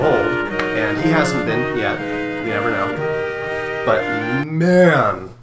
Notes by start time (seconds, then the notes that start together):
0.00 G#3 D4 F4 A#4
0.48 F#3 D#4 A#4 D#5
0.98 F3 G#4 F5
1.23 D4
1.46 D#3 D#4 F#4 D#5
1.75 F#5
1.98 G#3 B4 F5
2.45 A#3 D4 A#4
2.95 D#3 G4 D#5
3.46 D#4
3.96 D4 F4 F5
4.21 G5